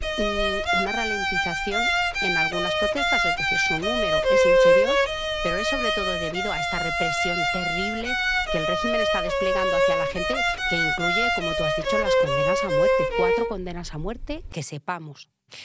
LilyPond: \new Staff \with { instrumentName = "violin" } { \time 4/4 \tempo 4 = 142 dis''4. f''8 g''2 | f''4 g''4 dis''4 f''4 | g''4 dis''4 c''4. cis''8 | dis''2. f''4~ |
f''2. fis''4 | dis''2 cis''2 | dis''8 f''8 fis''4 f''4 dis''4 | cis''8 c''8 cis''4 c''4 ais'4 | }